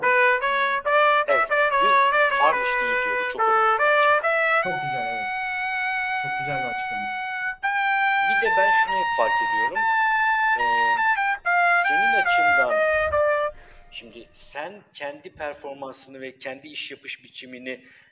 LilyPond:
\new Staff \with { instrumentName = "trumpet" } { \time 4/4 \tempo 4 = 142 b'4 cis''4 d''4 e''8 d''8 | cis''4 d''8 cis''8 b'2 | a'4 d''4 e''4 fis''4~ | fis''1~ |
fis''2 g''2 | a''4 ais''2 a''4~ | a''4 ais''4 a''8 g''8 f''4 | g''4 f''4 dis''4 d''4 | }